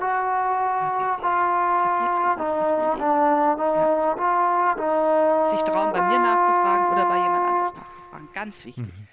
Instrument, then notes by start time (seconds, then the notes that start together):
trombone
0.00 F#4
1.22 F4
2.38 D#4
2.98 D4
3.57 D#4
4.17 F4
4.77 D#4
5.95 F4